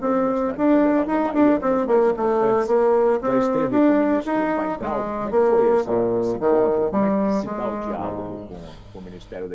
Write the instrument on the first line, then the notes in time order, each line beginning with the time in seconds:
bassoon
0.00 C4
0.57 D4
1.06 D#4
1.33 D4
1.61 C4
1.87 A#3
2.16 A3
2.66 A#3
3.21 C4
3.70 D4
4.25 D#4
4.81 G#3
5.30 A#3
5.86 A#2
6.40 D#3
6.91 G3
7.44 G#3
7.96 G#2